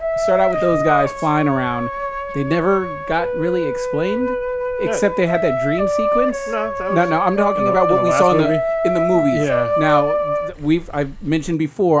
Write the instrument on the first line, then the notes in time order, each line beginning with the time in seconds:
flute
0.00 E5
0.53 D#5
1.04 C#5
3.16 B4
5.25 E5
5.78 D5
6.31 C#5
7.35 D5
8.42 E5
9.47 D5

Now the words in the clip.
We start out with those guys flying around. They never got really explained, except they had that dream sequence. No, that no, was- no. I'm talking the- about what we saw in movie? the in the movies. Yeah. Now th- we've I've mentioned before.